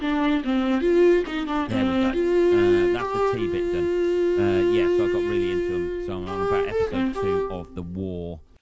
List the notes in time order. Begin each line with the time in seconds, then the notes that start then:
0.00 D4
0.44 C4
0.81 F4
1.26 D#4
1.46 D4
1.71 C4
2.13 F4
2.98 G4
3.38 F4
6.27 G4
6.71 A4
6.91 C4
7.14 G4